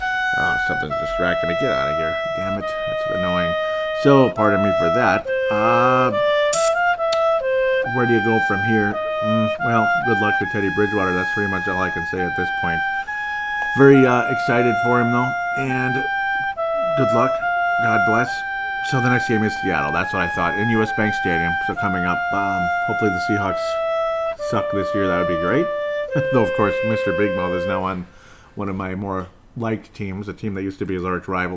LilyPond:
\new Staff \with { instrumentName = "clarinet" } { \time 4/4 \tempo 4 = 69 fis''4 e''2 dis''4~ | dis''4 e''4 c''4 d''8 e''16 f''16 | e''8 c''8 g''4~ g''16 dis''8. f''8 g''8 | gis''2 g''4 gis''4 |
f''2 g''4 e''4 | f''4 g''2 gis''4 | g''4 f''2 e''4 | d''2 c''2 | }